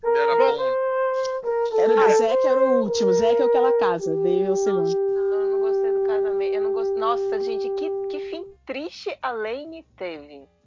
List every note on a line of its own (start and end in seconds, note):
0.03 0.57 A#4
0.57 1.43 C5
1.43 1.71 A#4
1.71 2.28 A4
2.28 2.85 C5
2.86 3.99 A#4
3.99 8.56 G4